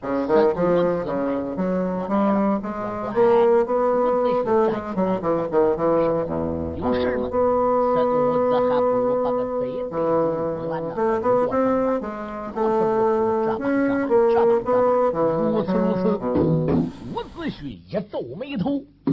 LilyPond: \new Staff \with { instrumentName = "bassoon" } { \time 4/4 \tempo 4 = 115 cis8 dis8 f4 cis4 fis4 | g4 gis4 ais4 b4~ | b8 a8 gis8 fis8 e8 dis8 e4 | e,4 b,4 b2~ |
b2. e4~ | e4 a8 b8 c'4 gis4 | a2 cis'4 ais4 | b4 e4 fis4 b,4 | }